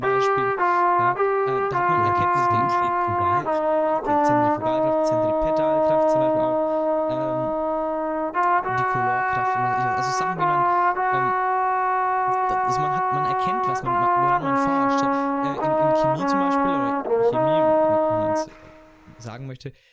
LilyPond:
\new Staff \with { instrumentName = "trombone" } { \time 4/4 \tempo 4 = 104 g'4 f'4 g'4 f'4~ | f'2 dis'4 d'4 | dis'1~ | dis'2~ dis'8 f'8 fis'4~ |
fis'2 f'4 fis'4~ | fis'1 | f'4 cis'2 dis'4 | cis'4. ais8 dis'2 | }